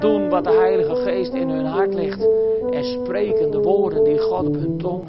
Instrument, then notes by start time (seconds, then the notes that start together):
tuba
0.00 D4
0.46 A3
0.89 B3
1.31 C4
1.73 G3
2.19 A3
2.61 B3
3.27 A3
3.48 G#3
3.93 A3
4.38 D3
4.60 E3
4.82 F#3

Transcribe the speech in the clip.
doen wat de Heilige Geest in hun hart legt en spreken de woorden die God op hun tong